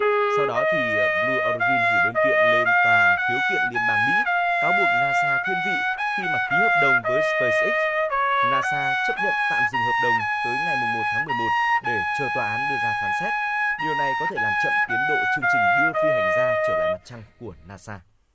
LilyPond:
\new Staff \with { instrumentName = "trumpet" } { \time 4/4 \tempo 4 = 113 gis'4 dis''2 f''4 | dis''4 f''4 fis''4 gis''4 | f''2~ f''16 fis''4 gis''8 fis''16~ | fis''16 f''4 dis''2 cis''8.~ |
cis''16 fis''4 gis''4 ais''4 gis''8.~ | gis''4~ gis''16 ais''4 gis''4.~ gis''16~ | gis''2 ais''4 gis''4 | fis''4 f''4 dis''2 | }